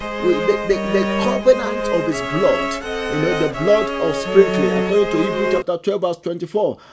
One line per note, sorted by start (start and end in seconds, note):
0.00 0.69 G#3
0.00 0.71 G#4
0.00 0.70 C5
0.00 2.11 D#5
0.70 1.40 G3
0.70 1.40 A#4
0.70 1.41 C#5
1.40 2.10 G#3
1.40 2.81 G#4
1.40 2.11 C5
2.11 2.82 C#4
2.11 2.81 C#5
2.11 2.81 E5
2.81 3.52 C4
2.81 3.51 A4
2.81 3.52 D#5
2.81 3.51 F#5
3.52 4.23 C#4
3.52 4.25 G#4
3.52 4.93 C#5
3.52 3.88 E5
3.88 5.62 D#5
4.24 4.92 F#3
4.24 4.94 A4
4.92 5.62 G#3
4.92 5.29 G#4
4.92 5.62 C5
5.30 5.62 F#4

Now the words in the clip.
we, the, the, the covenant of his blood, you know, the blood of sprinkling, according to Hebrew chapter 12, verse 24,